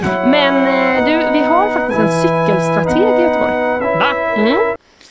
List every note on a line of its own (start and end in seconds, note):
0.00 0.95 F#3
0.00 0.94 E4
0.00 0.95 C#5
0.00 1.89 F#5
0.94 1.93 B3
0.94 1.89 D#4
0.94 4.28 B4
1.89 2.88 E3
1.89 2.84 E4
1.89 2.85 G#5
2.84 3.80 B3
2.84 3.79 D#4
2.84 3.80 F#5
3.80 4.75 C#4
3.80 4.76 E4
3.80 4.75 E5
4.29 4.76 A#4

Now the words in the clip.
Men du, vi har faktiskt en cykelstrateg i Göteborg. Va? Mm.